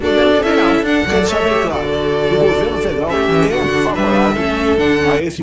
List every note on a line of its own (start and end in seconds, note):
0.00 0.43 D4
0.00 0.43 F#4
0.00 1.07 A4
0.00 0.42 D5
0.42 0.82 C#4
0.42 0.85 E4
0.42 0.85 E5
0.82 1.03 D4
0.82 1.07 D4
0.82 1.27 F#5
1.05 1.27 F#3
1.05 1.49 A4
1.05 1.27 D5
1.27 1.69 A3
1.27 1.70 C#5
1.27 1.71 E5
1.49 1.67 G4
1.67 3.07 D3
1.67 3.06 F#4
1.67 3.10 A4
1.67 3.08 D5
3.08 3.28 A3
3.08 3.50 C#4
3.08 3.51 G4
3.08 3.49 E5
3.28 3.49 E3
3.49 3.93 D3
3.49 4.35 D4
3.49 3.94 F#4
3.49 3.92 F#5
3.94 4.36 G3
3.94 4.33 B4
3.94 4.78 E5
4.33 4.77 A3
4.33 4.77 C#4
4.33 5.19 A4
4.77 5.20 D3
4.77 4.98 D4
4.77 5.20 F#5
4.99 5.20 C#4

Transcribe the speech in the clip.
governo federal. quero deixar bem claro que o governo federal é favorável a esse